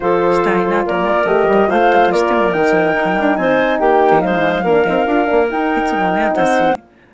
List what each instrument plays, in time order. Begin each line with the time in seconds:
0.00 bassoon F3, horn F4, clarinet A4, flute C5
0.85 bassoon A#3, clarinet A#4, flute D5
1.24 bassoon A3, horn G4, flute D#5
1.47 bassoon G3
1.67 bassoon A3, horn F4, clarinet C5, flute F5
2.11 bassoon A#3, clarinet A#4, flute D5
2.53 bassoon D#3, horn D#4, flute G5
2.94 bassoon D#4
3.20 bassoon D4
3.36 bassoon C4, clarinet C5, flute G#5
3.79 bassoon A#3, clarinet G4, flute G5
4.20 bassoon G#3, clarinet C5, flute F5
4.63 bassoon A#3, horn D4, clarinet A#4
4.84 bassoon C4, horn D#4
5.06 bassoon D4, horn F4
5.25 bassoon A#3, horn D4
5.49 horn D#4, bassoon D#4, flute G5
6.34 bassoon C4, clarinet C5, flute F#5